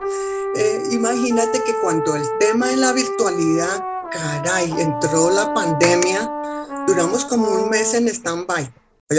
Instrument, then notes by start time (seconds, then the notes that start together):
trombone
0.00 G4
1.30 A4
2.58 G4
3.72 F#4
4.04 E4
4.73 D4
6.67 C#4
7.33 A3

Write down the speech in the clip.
eh, imagínate que cuando el tema de la virtualidad, caray, entró la pandemia, duramos como un mes en stand-by. Voy